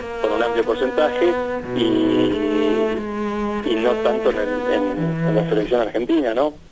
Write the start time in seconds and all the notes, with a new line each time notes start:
0.00 A#3
0.63 B3
1.64 B2
2.32 A3
2.97 G#3
3.63 A3
4.32 B3
4.96 E3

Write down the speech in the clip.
con un amplio porcentaje y, y no tanto en, el- en, en la selección argentina, ¿no?